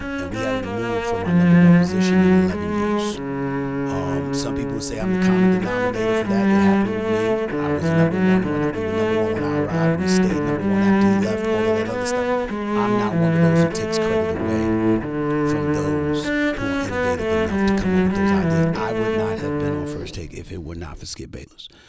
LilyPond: \new Staff \with { instrumentName = "cello" } { \time 4/4 \tempo 4 = 96 cis'8 c'8 ais4 f4 fis4 | gis4 cis2. | fis4 b8 a8 g4 a4 | d8 e8 fis8 d8 a4 d8 e8 |
fis8 d8 g4 a4 b4 | gis4 e4 a4 a,4 | d2 d'8 cis'8 b8 a8 | g8 fis8 g8 e8 a4 d4 | }